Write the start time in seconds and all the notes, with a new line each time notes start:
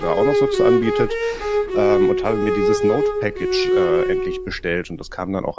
0.00 G#4
0.53 F#4
0.83 G#4
1.09 A#4
1.40 G#4
1.69 F#4
2.24 G#4
3.35 F#4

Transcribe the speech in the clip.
da auch noch so zu anbietet ähm, und habe mir dieses Note Package äh, endlich bestellt und das kam dann auch